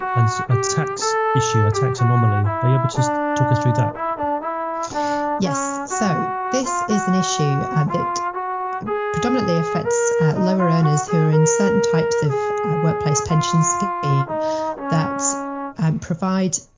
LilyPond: \new Staff \with { instrumentName = "trombone" } { \time 4/4 \tempo 4 = 122 fis'4 g'4 a'4. g'8 | fis'4 e'4 d'2 | e'8 d'8 e'4 d'4 cis'4 | fis'4. f'8 fis'2 |
f'4 fis'4 gis'2 | ais'4 dis'8 f'8 fis'8 gis'8 ais'4~ | ais'4 gis'2 f'4~ | f'4 dis'4 cis'2 | }